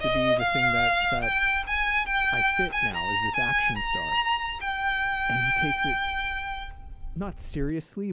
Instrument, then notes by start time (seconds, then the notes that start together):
violin
0.00 D#5
0.39 F5
1.21 G5
1.67 G#5
2.06 G5
2.72 G#5
2.93 A#5
3.34 G#5
3.75 A#5
4.60 G5